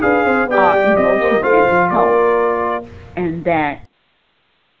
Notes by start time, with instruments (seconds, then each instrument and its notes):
0.00 tuba D4, trombone G#4, horn B4, trumpet F5
0.25 tuba C4, horn C5
0.46 tuba B3, trombone G4, horn D5, trumpet G5
0.69 tuba G3
0.96 tuba C4, trumpet D#5
1.19 tuba A#3, horn C5
1.30 horn A#4
1.42 tuba A3, trombone F4, horn C5, trumpet F5
1.69 tuba F3
1.90 tuba A#3, horn A#4, trumpet D5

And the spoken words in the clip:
our emotion and health, and that